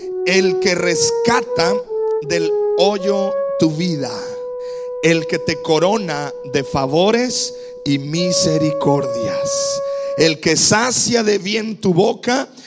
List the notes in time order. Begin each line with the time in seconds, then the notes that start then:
0.00 F#4
0.75 A#4
1.46 B4
1.87 A4
2.23 G#4
2.96 C#5
3.70 B4
8.14 C#5